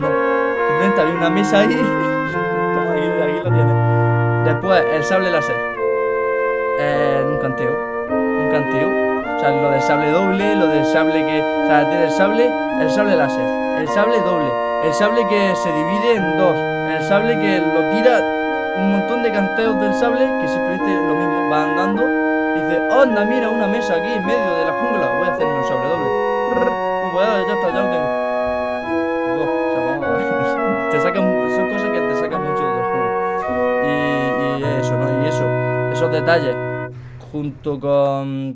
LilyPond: <<
  \new Staff \with { instrumentName = "trumpet" } { \time 4/4 \tempo 4 = 52 cis''4 c''2 ais'4 | d''4 c''4 d''4 dis''4 | f''4 g''2 gis''4 | ais''2 g''2~ |
g''4 gis''2 g''4 | gis''2 ais''2 | gis''2 fis''8 e''8 dis''4 | cis''4 dis''4 b'2 | }
  \new Staff \with { instrumentName = "horn" } { \time 4/4 c''8 ais'4. a'4 f'4 | ais'4 c''4. ais'8 a'8 g'8 | ais'2. c''4 | d''2 ais'2~ |
ais'4 c''4 ais'2 | b'4 cis''4. b'8 cis''8 ais'8 | dis''4 b'4 cis''8 ais'8 fis'8 gis'8 | ais'4 b'4 fis'2 | }
  \new Staff \with { instrumentName = "trombone" } { \time 4/4 cis'8 f'8 fis'8 c'8 f'8 dis'8 d'4 | f'2. dis'4 | d'4 dis'2. | f'2 dis'2~ |
dis'2 f'4 dis'4~ | dis'4 f'4 fis'2~ | fis'4 e'8 dis'8 cis'4 dis'8 e'8 | fis'2 dis'2 | }
  \new Staff \with { instrumentName = "tuba" } { \time 4/4 ais4 dis4 f4 ais,4 | ais4 a4 ais4 c'4 | ais4 dis'4 d'4 c'4 | ais2 dis4 dis'4 |
cis'4 c'4 d'4 dis'4 | gis4 cis'8 b8 ais8 gis8 fis4 | b4 e'4 ais4 b4 | fis4 b4 b,2 | }
>>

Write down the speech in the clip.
No. Simplemente había una mesa ahí. Toma, aquí, aquí lo tienes. Después, el sable láser. Eh, un canteo. Un canteo. O sea, lo del sable doble, lo del sable que. O sea, tiene el sable, el sable láser, el sable doble, el sable que se divide en dos, el sable que lo tira. Un montón de canteos del sable que simplemente lo mismo, va andando y dice: Anda, mira, una mesa aquí en medio de la jungla, voy a hacerme un sable doble. Bueno, pues ya, ya está, ya lo tengo. Loco, O sea, vamos, no sé, te sacan, son cosas que te sacan mucho del juego. Y, y eso, ¿no? Y eso, esos detalles, junto con...